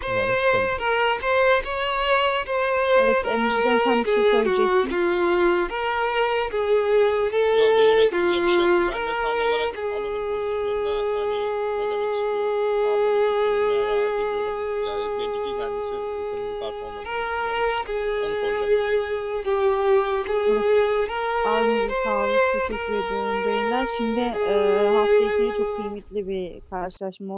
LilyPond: \new Staff \with { instrumentName = "violin" } { \time 4/4 \tempo 4 = 74 c''4 ais'8 c''8 cis''4 c''4 | ais'4 gis'8 fis'8 f'4 ais'4 | gis'4 a'4 f'4 ais'4 | gis'1~ |
gis'1~ | gis'4 ais'4 gis'2 | g'4 gis'4 ais'4 c''4 | ais'2 gis'2 | }